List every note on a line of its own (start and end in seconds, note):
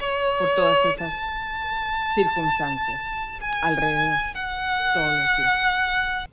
0.00 0.97 C#5
0.97 3.39 A5
3.40 4.34 G#5
4.34 6.26 F#5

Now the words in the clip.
por todas esas circunstancias alrededor todos los días.